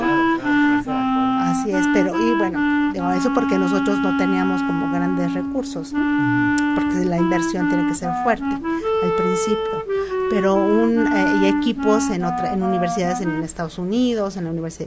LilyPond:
\new Staff \with { instrumentName = "clarinet" } { \time 4/4 \tempo 4 = 143 e'4 d'4 c'2 | d'4 e'4 d'4 cis'4~ | cis'1~ | cis'2 d'2~ |
d'4 e'4 d'4 b4 | cis'8 e'8 a'2~ a'8 g'8 | fis'4 e'4 d'2 | cis'4 b4 ais4 b8 dis'8 | }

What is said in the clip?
Claro, claro, ponerse de acuerdo. Así es, pero y bueno, digo eso porque nosotros no teníamos como grandes recursos, ¿no? porque la inversión tiene que ser fuerte al principio. Pero un, eh, hay equipos en, otra, en universidades en Estados Unidos, en la Universidad